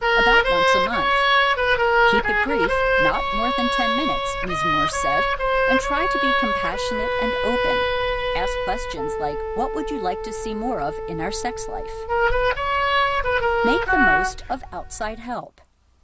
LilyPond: \new Staff \with { instrumentName = "oboe" } { \time 4/4 \tempo 4 = 134 ais'4 c''4 cis''4. b'8 | ais'4 gis'8 ais'8 c''4 cis''4~ | cis''2 dis''4 cis''4 | c''4 cis''2 b'4~ |
b'1 | a'1~ | a'2. ais'8 b'8 | cis''4. b'8 ais'4 fis'4 | }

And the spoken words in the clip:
about once a month. Keep it brief, not more than 10 minutes, Ms. Morse said, and try to be compassionate and open. Ask questions like, What would you like to see more of in our sex life? Make the most of outside help.